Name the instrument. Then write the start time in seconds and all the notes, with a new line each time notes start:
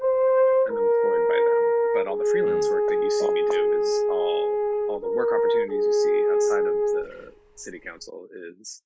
horn
0.00 C5
0.69 A#4
2.07 G#4
5.02 A#4
5.68 G#4